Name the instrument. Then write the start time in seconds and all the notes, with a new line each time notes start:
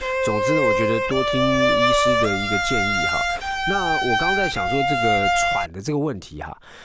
violin
0.00 C5
1.11 D5
2.24 F5
3.41 G5
4.55 F5